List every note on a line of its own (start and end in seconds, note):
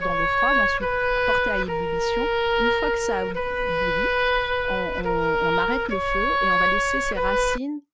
0.00 0.81 C#5
0.81 1.65 B4
1.67 3.35 A#4
3.35 5.04 B4
5.04 5.89 A#4
5.89 7.15 C#5
7.15 7.57 B4